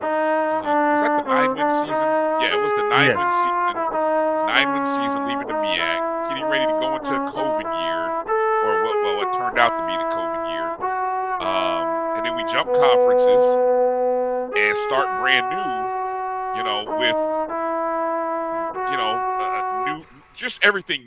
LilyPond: \new Staff \with { instrumentName = "trombone" } { \time 4/4 \tempo 4 = 96 dis'4 d'4 c'8 d'8 dis'4 | gis'4 f'4 e'16 dis'4 cis'8.~ | cis'8. dis'8 e'4 dis'4 cis'8 dis'16~ | dis'16 e'4 a'4 gis'8 fis'8 e'8.~ |
e'4~ e'16 fis'4 e'4.~ e'16~ | e'16 b2. gis'8. | fis'2. dis'4 | e'2 fis'2 | }